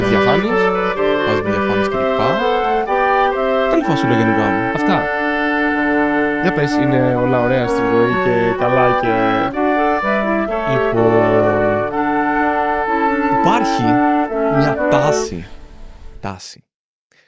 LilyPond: <<
  \new Staff \with { instrumentName = "flute" } { \time 4/4 \tempo 4 = 126 d''1 | e''4 fis''4 g''4 e''4 | g''2 fis''2~ | fis''1~ |
fis''4 a''4 g''2 | fis''4 e''2 d''4~ | d''4 fis''2 a''4~ | a''8 g''8 fis''4 e''4 d''4 | }
  \new Staff \with { instrumentName = "oboe" } { \time 4/4 b'4 a'8 b'8 c''4 b'4 | c''2 d''4 c''4 | a'1~ | a'2. b'4 |
cis''2 d''4 e''4 | d''2 cis''4 a'4 | fis'4 a'2.~ | a'2~ a'8 g'8 fis'4 | }
  \new Staff \with { instrumentName = "clarinet" } { \time 4/4 g'4 a'4 g'8 fis'8 g'4~ | g'4 a'4 g'2 | e'2 d'2~ | d'1 |
cis'4 fis'2 e'4 | fis'8 a'8 b'8 e'8 a'8 g'8 fis'4~ | fis'4 d'2 e'8 d'8 | e'4 d'4 cis'4 d'8 fis'8 | }
  \new Staff \with { instrumentName = "bassoon" } { \time 4/4 g4 fis4 d4 g4 | c'4 b8 a8 b4 c'4 | cis'2 d'2 | d2 d'4 b4 |
ais4 fis4 b4 cis'4 | d'4 g4 a4 d4~ | d2 d'4 cis'4~ | cis'4 d'4 a4 b8 a8 | }
>>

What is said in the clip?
τις διαφάνειες. μαζί με διαφάνειες κλπ. Καλή φασούλα γενικά. Αυτά. Για πες, είναι όλα ωραία στη ζωή και καλά και... Λοιπόν, υπάρχει μια τάση, τάση.